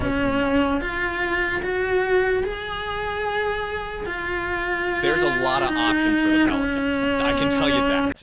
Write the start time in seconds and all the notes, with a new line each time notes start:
0.00 C#4
0.80 F4
1.62 F#4
2.43 G#4
4.05 F4
5.68 D#4
6.49 C#4